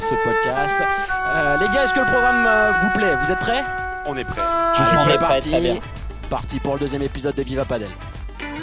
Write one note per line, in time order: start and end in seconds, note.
0.00 0.53 A4
0.53 1.07 G4
1.07 4.34 F#4
4.35 5.44 E4